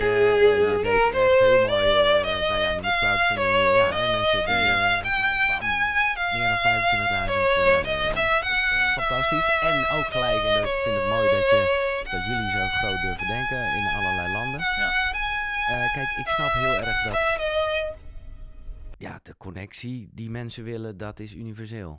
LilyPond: \new Staff \with { instrumentName = "violin" } { \time 4/4 \tempo 4 = 107 gis'4. ais'8 c''4 d''4 | dis''4 f''4 cis''4 dis''4 | f''4 g''4 gis''4 f''4~ | f''4 cis''4 dis''8 e''8 fis''4 |
e''2 dis''4 cis''4~ | cis''4. fis''2 gis''8~ | gis''2 fis''4 gis''4~ | gis''4 e''4 fis''8 e''8 dis''4 | }